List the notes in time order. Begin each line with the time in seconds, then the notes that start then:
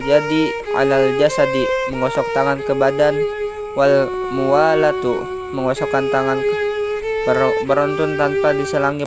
0.00 A#4
0.65 G#4
1.27 C5
1.92 A#4
2.56 G#4
3.83 F#4
5.74 G#4
7.02 A4
7.67 G4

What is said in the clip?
jadi alal jasadi menggosok tangan ke badan wal muwalatu menggosokkan tangan ke beruntun tanpa diselangi